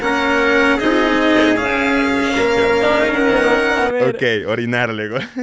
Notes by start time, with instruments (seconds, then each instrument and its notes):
0.00 bassoon A#3, cello C#4, trumpet A#4, violin F#5
0.76 bassoon C4, cello D#4, trumpet G#4, violin D#5
1.55 bassoon C#4, cello C#4, violin F5
2.35 bassoon A#3, trumpet A#4
3.12 bassoon D#3, violin F#5